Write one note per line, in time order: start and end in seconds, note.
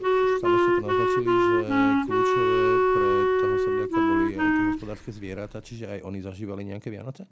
0.00 0.41 F#4
0.41 0.82 F4
0.85 1.23 F#4
1.23 1.64 F4
1.65 2.06 C#4
2.07 3.89 F#4
3.89 4.30 E4
4.35 4.76 D#4